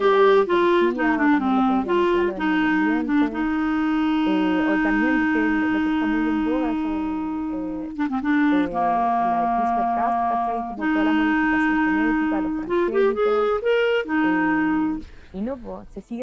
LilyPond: \new Staff \with { instrumentName = "clarinet" } { \time 4/4 \tempo 4 = 128 g'4 f'4 dis'8 d'8 c'4 | f'4 dis'4. d'8 dis'4~ | dis'1~ | dis'1~ |
dis'4 d'16 c'16 d'4 ais4.~ | ais2. dis'4~ | dis'2. f'8 g'8 | gis'4 ais'4 dis'2 | }